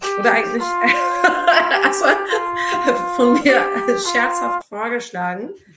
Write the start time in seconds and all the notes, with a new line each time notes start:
0.02 G4
0.59 F4
1.73 G4
2.29 F4
3.48 G4
4.05 F4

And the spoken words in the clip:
wurde eigentlich erstmal von mir scherzhaft vorgeschlagen,